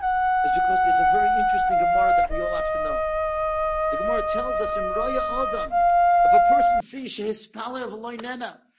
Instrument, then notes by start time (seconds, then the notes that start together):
flute
0.00 F#5
1.70 F5
2.29 D#5
5.69 F5